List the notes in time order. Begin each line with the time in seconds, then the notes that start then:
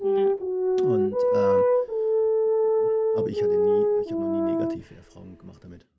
0.00 G4
0.40 F#4
1.11 B4
1.88 A4
3.32 G#4
4.05 E4